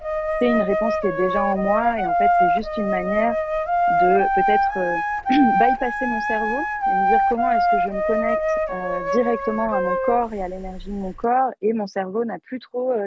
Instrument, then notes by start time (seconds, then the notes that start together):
flute
0.00 D#5
1.01 C#5
1.54 D#5
1.80 F5
1.95 F#5
2.07 F5
2.62 D#5
3.65 F5
4.17 G5
4.68 G#5
5.24 G5
5.77 G#5
6.81 G5
7.36 F5
7.89 D#5
8.67 C#5
9.70 C5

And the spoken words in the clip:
c'est une réponse qui est déjà en moi et en fait, c'est juste une manière de peut-être euh, bypasser mon cerveau et me dire comment est-ce que je me connecte euh, directement à mon corps et à l'énergie de mon corps et mon cerveau n'a plus trop euh,